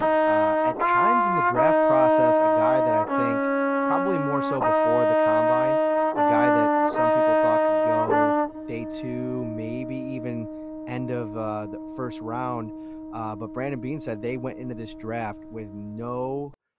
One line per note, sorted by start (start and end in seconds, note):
0.00 0.75 D#4
0.80 1.55 F4
1.55 3.07 D#4
3.07 4.60 C#4
4.62 6.15 D#4
6.15 6.92 D4
6.93 8.08 D#4
8.10 8.47 D4
8.47 16.54 D#4